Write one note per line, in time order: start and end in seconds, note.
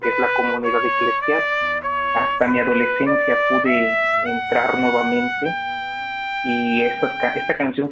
0.02 0.62 B4
0.63 1.21 C#5
1.21 1.81 D5
1.82 2.43 C#5
2.46 3.06 B4
3.06 3.65 D5
3.65 4.25 E5
4.25 5.44 F#5
5.44 7.56 G5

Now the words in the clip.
que es la comunidad eclesial. Hasta mi adolescencia pude entrar nuevamente y esta, esta canción